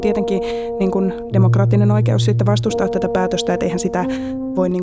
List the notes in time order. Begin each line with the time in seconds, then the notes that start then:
0.00 A#3
1.31 A#2
2.68 A#3
4.00 C4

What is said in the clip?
tietenkin niin kuin demokraattinen oikeus sitten vastustaa tätä päätöstä, että eihän sitä voi niin